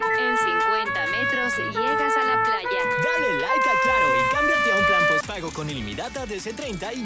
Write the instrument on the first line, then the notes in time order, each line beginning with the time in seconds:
trumpet
0.00 A4
0.85 C#5
1.74 A4
2.64 B4
3.48 C5
4.34 D5